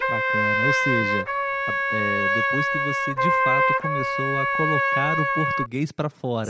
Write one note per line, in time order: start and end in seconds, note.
0.00 1.25 C5
1.26 3.16 C#5
3.16 3.80 C5
3.82 5.66 C#5